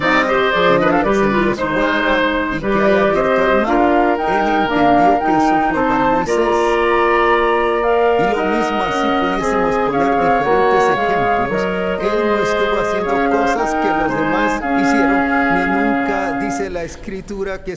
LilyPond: <<
  \new Staff \with { instrumentName = "flute" } { \time 4/4 \tempo 4 = 115 dis''4 d''8 dis''16 f''16 d''4 c''4~ | c''4 d''4 dis''4 f''4 | g''4 f''4 g''4 a''4 | ais''2. f''4 |
fis''2 gis''4 f''4 | fis''4 f''4 dis''2~ | dis''4 f''4 g''4 gis''4 | f''1 | }
  \new Staff \with { instrumentName = "oboe" } { \time 4/4 d''8 c''4 b'16 a'16 b'4 c''4~ | c''4 b'4 c''4 ais'4~ | ais'2. c''4 | d''1 |
dis''2. cis''4~ | cis''2. c''4~ | c''4 cis''8 c''8 ais'4 c''4 | gis'1 | }
  \new Staff \with { instrumentName = "clarinet" } { \time 4/4 dis'8 g'8 gis'8 d'8 g'8 f'8 dis'4~ | dis'4 g'2 f'4 | dis'4 ais4 dis'2 | f'2. ais'4~ |
ais'2 gis'2 | fis'4 gis'4 ais'4 gis'4~ | gis'2 dis'2 | cis'1 | }
  \new Staff \with { instrumentName = "bassoon" } { \time 4/4 c'4 f4 g4 gis4~ | gis4 g4 c'4 d'4 | dis'4 d'4 dis'4 c'4 | ais1 |
dis'4 cis'4 c'4 cis'8 c'8 | ais4 gis4 fis4 gis4~ | gis4 cis'4 dis'4 gis4 | cis'2 cis2 | }
>>